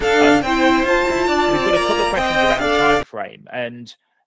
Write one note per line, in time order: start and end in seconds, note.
0.00 0.42 D4
0.00 0.44 D4
0.00 0.41 A4
0.00 0.42 F5
0.42 0.82 C4
0.42 0.88 E4
0.42 1.27 C5
0.42 0.85 G5
0.82 1.04 F4
0.82 2.14 F4
0.82 1.73 A5
1.09 1.27 E4
1.27 1.48 D4
1.27 2.13 D5
1.51 1.73 C4
1.74 2.15 A#3
1.74 2.15 A#5
2.14 2.58 C4
2.14 2.57 C5
2.14 2.60 D#5
2.14 2.58 G5
2.58 3.01 D4
2.58 3.02 A4
2.58 3.03 D5
2.58 3.01 F5